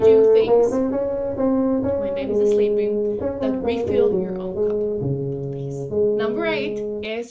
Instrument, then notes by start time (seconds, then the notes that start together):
tuba
0.00 A3
0.47 A#3
0.71 C4
0.91 C#4
1.37 C4
1.83 C#4
2.27 G#3
3.20 C#4
3.39 C4
3.63 A#3
3.87 G#3
4.11 F#3
4.55 G#3
5.00 C#3
5.89 G#3